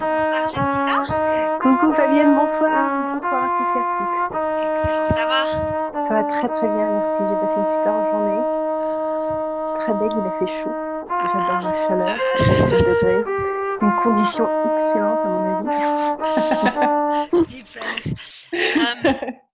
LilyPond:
\new Staff \with { instrumentName = "trombone" } { \time 4/4 \tempo 4 = 111 dis'4 cis'4 dis'4 f'8 dis'8~ | dis'4 cis'4 f'2 | dis'2. d'4 | dis'1~ |
dis'1~ | dis'8 f'4 dis'4 c''4 ais'8~ | ais'8 g'4 f'4 dis'4.~ | dis'4 d'4 dis'4 d'4 | }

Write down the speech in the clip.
Bonsoir Jessica. Coucou Fabienne, bonsoir. Bonsoir à tous et à toutes. Excellent, ça va? Ça va très très bien, merci. J'ai passé une super journée. Ah. Très belle, il a fait chaud. J'adore la chaleur, 27 ah. degrés. Une condition excellente à mon avis. Super. Euh,